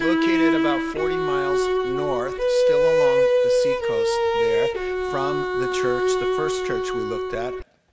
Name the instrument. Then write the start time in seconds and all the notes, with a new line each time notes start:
violin
0.00 E4
0.96 F#4
2.38 B4
3.80 A#4
4.74 F#4